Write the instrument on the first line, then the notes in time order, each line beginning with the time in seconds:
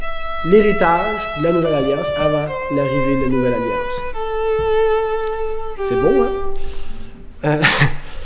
violin
0.00 E5
1.64 D5
2.47 C5
3.30 B4
4.13 A4
5.76 G4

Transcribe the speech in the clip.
l'héritage de la nouvelle alliance avant l'arrivée de la nouvelle alliance. C'est beau, hein? Euh,